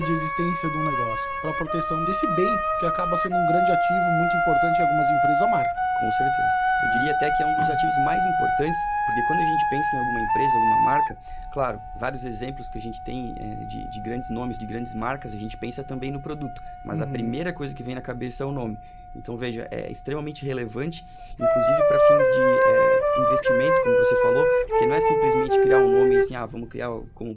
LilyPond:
\new Staff \with { instrumentName = "flute" } { \time 4/4 \tempo 4 = 73 cis''2 dis''2 | f''2. fis''4~ | fis''2~ fis''8 gis''4.~ | gis''8 a''4 fis''2~ fis''8~ |
fis''1~ | fis''1~ | fis''2 e''8 d''8 c''4 | d''8 c''8 b'4 a'4 g'4 | }